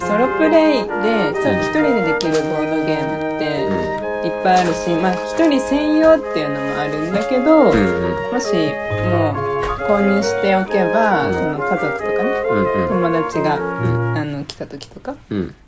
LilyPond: <<
  \new Staff \with { instrumentName = "trumpet" } { \time 4/4 \tempo 4 = 135 c''2 ais'4 dis''4 | f''4 g''2. | ais''4 gis''2.~ | gis''2 dis''2 |
f''2 ais''4 dis''4~ | dis''4 cis''4 f''4 fis''4 | gis''4 fis''4 f''4 dis''4 | f''8 dis''8 cis''4 c''8 ais'4. | }
  \new Staff \with { instrumentName = "horn" } { \time 4/4 gis'2 f'4 g'4 | ais'1~ | ais'4 c''2.~ | c''1 |
cis''1 | c''4 gis'4 cis''2 | c''4 ais'4 gis'8 ais'8 c''4~ | c''4. ais'8 a'4 f'4 | }
  \new Staff \with { instrumentName = "trombone" } { \time 4/4 f'4 dis'4 d'4 dis'4~ | dis'8 d'8 dis'2.~ | dis'1~ | dis'2 gis'2~ |
gis'4 ais'2 gis'4~ | gis'8 fis'8 f'4 gis'4 ais'4 | dis'4 cis'8 dis'8 f'8 g'8 gis'8 fis'8 | f'2 dis'8 cis'4. | }
  \new Staff \with { instrumentName = "tuba" } { \time 4/4 f8 g8 gis4 ais8 gis8 g8 dis8 | ais4 dis2 dis'4 | g4 gis2.~ | gis1 |
cis'8 c'8 ais8 gis8 fis4 gis4 | gis,4 cis4 cis'8 c'8 ais4 | gis4 ais8 c'8 cis'4 gis4 | a4 ais4 f4 ais,4 | }
>>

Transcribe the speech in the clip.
ソロプレイでそううん。一人でできるボードゲームってうん。いっぱいあるしまあ一人専用っていうのもあるんだけど、うんうん。もしもう購入しておけば、うん。その家族とかねうんうん。友達がうん。あの来た時とかうん。